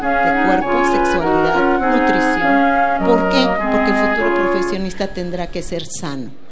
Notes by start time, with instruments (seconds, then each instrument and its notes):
0.00 clarinet C#4, bassoon C#4, oboe G#4, flute F5
0.32 clarinet D#4, flute F#5
0.60 bassoon C#3, clarinet F4, oboe C#5, flute G#5
0.92 oboe B4
1.19 bassoon D#4, clarinet F#4, oboe A#4, flute F#5
1.52 bassoon C#4, clarinet F4
1.78 bassoon C4, clarinet D#4, oboe G#4
2.39 clarinet C#4, bassoon C#4, flute F5
2.98 bassoon F#3, oboe A#4, flute D#5
3.31 clarinet C4
3.41 clarinet A#3
3.57 bassoon G#3, clarinet C4, oboe G#4
4.17 bassoon C#3, clarinet F4, flute C#5